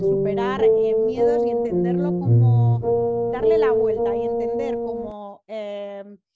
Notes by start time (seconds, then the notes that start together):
0.00 G3
0.57 A3
1.16 A#3
1.70 F3
2.24 A#2
2.82 A#3
3.40 A3
3.96 A#3